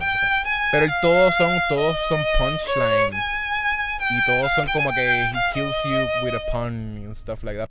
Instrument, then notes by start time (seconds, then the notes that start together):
violin
0.00 G5
0.45 G#5
0.87 F5
1.77 D#5
2.66 C#5
3.12 G#5
3.99 G5
4.43 F5
4.67 G5
4.78 G#5
4.88 G5
5.34 F5
5.54 D#5